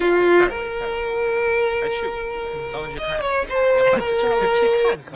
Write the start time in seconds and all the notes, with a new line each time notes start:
0.00 F4
0.49 A#4
2.97 D#5
3.20 C#5
3.49 C5
3.98 A#4